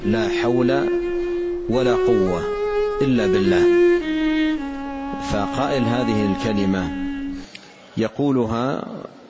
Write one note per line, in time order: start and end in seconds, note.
0.02 1.72 F4
1.72 2.26 F#4
2.26 3.11 G#4
3.15 3.44 F#4
3.44 4.00 F4
4.00 4.57 D#4
4.57 7.43 C#4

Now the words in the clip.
لا حول ولا قوة. إلا بالله. فقائل هذه الكلمة يقولها